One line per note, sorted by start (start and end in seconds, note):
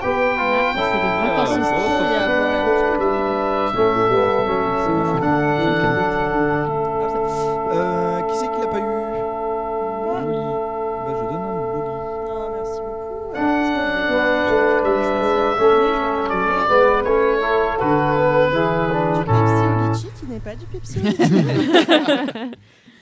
0.00 0.74 B3
0.00 0.37 G4
0.00 0.75 B4
0.00 1.48 G5
0.37 0.74 F4
0.74 1.47 C#4
0.74 1.51 E4
0.74 2.24 A4
1.47 1.84 D4
1.47 3.74 D4
1.47 2.98 F#5
1.86 2.23 C#4
2.24 2.62 B3
2.24 3.72 B4
2.62 2.98 A3
2.98 3.72 G3
2.98 5.21 E5
3.73 4.08 A3
3.73 4.11 C#4
3.73 14.10 A4
4.08 4.46 G3
4.08 4.45 B3
4.45 4.83 F#3
4.45 5.19 C#4
4.85 5.19 E3
5.19 5.56 D3
5.19 6.67 D4
5.19 6.68 F#5
5.57 5.94 E3
5.94 6.30 F#3
6.30 6.66 D3
6.66 13.33 A3
6.66 13.34 C#4
6.66 13.33 E5
13.33 15.56 D4
13.33 13.73 D4
13.33 14.81 F#5
13.73 14.07 C#4
14.07 14.44 B3
14.07 15.56 B4
14.48 14.83 A3
14.83 15.19 G3
14.83 16.29 E5
15.19 15.56 G#3
15.56 16.31 A3
15.56 16.68 C#4
15.56 16.68 A4
16.29 16.68 F#3
16.29 17.03 D5
16.68 17.05 G#3
16.68 17.05 B3
16.68 17.38 B4
17.04 17.79 A3
17.04 17.41 C#4
17.04 17.78 C#5
17.38 17.78 E4
17.38 18.49 A4
17.79 18.51 D3
17.79 18.16 F#4
17.79 19.26 B4
18.16 18.52 B3
18.51 19.25 E3
18.51 18.89 E4
18.51 19.25 G#4
18.92 19.25 D4
19.25 20.02 A2
19.25 19.99 C#4
19.25 20.01 E4
19.25 20.00 A4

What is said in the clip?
Là, c'est les Oula, vacances. au ski. Il y a à boire et à manger dedans ou quoi? C'est la levure à la fin. Oui, c'est le fond. Ah. Fond de canette. Euh, qui c'est qui l'a pas eu? Loli. Eh ben, je donne un Loli. Non, merci beaucoup. Alors, qu'est-ce que je vais boire? J'ai eu du mal à choisir, mais j'ai ramené du Pepsi au litchi qui n'est pas du Pepsi au litchi.